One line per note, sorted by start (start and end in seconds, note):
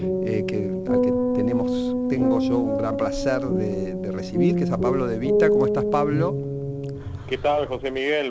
0.00 0.87 F#3
0.87 2.17 B3
2.20 2.63 C4
2.63 3.48 C#4
3.48 4.34 F#3
4.34 4.77 F3
4.79 5.22 F#3
5.23 6.10 G#3
6.10 6.97 C#3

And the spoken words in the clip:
eh, que, al que tenemos, tengo yo un gran placer de, de recibir, que es a Pablo De Vita. ¿Cómo estás, Pablo? ¿Qué tal, José Miguel?